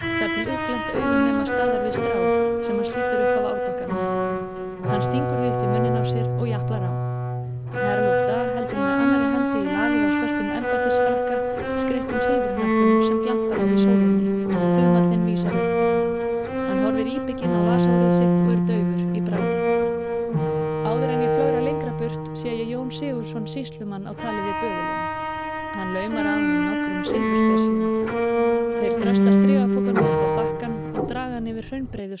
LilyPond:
\new Staff \with { instrumentName = "double bass" } { \time 4/4 \tempo 4 = 62 e'8 dis'8 cis'8 b8 ais4 b4 | fis4 b,2. | b4 cis'4 d'4 b4 | c'8 b8 a4 g4 f4 |
ais4 c'4 f2 | ais4 dis2.~ | dis4 dis'2 d'4 | a4 ais4 g4 dis4 | }